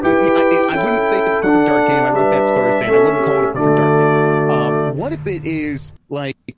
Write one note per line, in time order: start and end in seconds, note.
0.00 0.71 E4
0.00 0.72 G4
0.00 0.71 B4
0.00 1.42 G5
0.71 1.42 C#4
0.71 1.44 E4
0.71 2.12 A4
1.42 2.13 D4
1.42 2.85 D4
1.42 2.12 F#5
2.13 2.84 G3
2.13 2.84 B4
2.13 3.54 E5
2.84 3.55 A3
2.84 3.55 C#4
2.84 3.18 A4
3.18 3.53 G4
3.54 4.96 D3
3.54 4.97 A3
3.54 4.96 F#4
3.54 4.95 D5